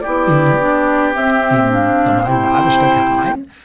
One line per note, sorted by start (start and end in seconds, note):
0.00 1.15 B3
0.00 0.59 E4
0.00 2.23 G4
0.00 1.11 D5
0.59 1.12 D4
1.12 1.68 C4
1.12 2.25 C4
1.12 1.70 E5
1.68 2.23 D4
1.68 2.25 F5
2.23 3.35 C3
2.23 3.35 E4
2.23 3.34 C5
2.23 3.35 G5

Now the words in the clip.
in den normalen Ladestecker rein